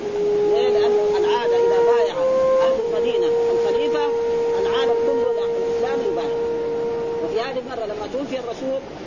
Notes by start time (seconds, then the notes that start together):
0.00 G#4
1.41 A#4
2.13 C5
2.79 A#4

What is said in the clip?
ليه؟ لأنه العادة إذا بايع أهل المدينة الخليفة العالم كله الإسلامي يبايع. وفي هذه المرة لما توفي الرسول